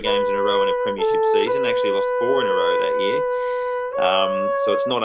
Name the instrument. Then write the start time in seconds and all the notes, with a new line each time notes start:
horn
0.03 B4
0.98 A4
1.46 B4
3.92 C#5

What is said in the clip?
games in a row in a premiership season. They actually lost four in a row that year. Um, so it's not